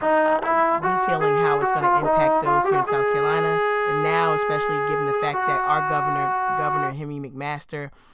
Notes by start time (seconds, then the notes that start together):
0.01 D#4
0.42 E4
0.82 F#4
1.20 G#4
1.61 F#4
1.81 F4
2.04 D#4
2.45 F4
2.64 G4
2.73 F#4
2.86 G#4
5.33 F#4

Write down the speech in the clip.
uh, detailing how it's going to impact those here in South Carolina, and now especially given the fact that our governor, Governor Henry McMaster,